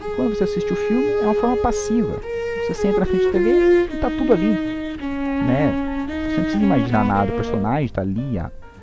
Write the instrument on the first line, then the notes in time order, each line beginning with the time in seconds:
viola
0.00 G#4
2.22 A#4
2.75 G#4
3.05 F#4
3.33 F4
3.88 D#4
4.99 C#4
6.08 D#4
6.60 C#4
6.90 B3
7.15 A#3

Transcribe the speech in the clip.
E quando você assiste o filme, é uma forma passiva. Você senta na frente da TV e está tudo ali. né? Você não precisa imaginar nada, o personagem está ali, a,